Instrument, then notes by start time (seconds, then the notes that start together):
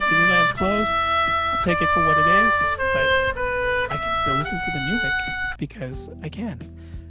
oboe
0.00 D5
0.56 E5
1.68 D5
2.78 C5
3.35 B4
3.88 E5
4.44 F#5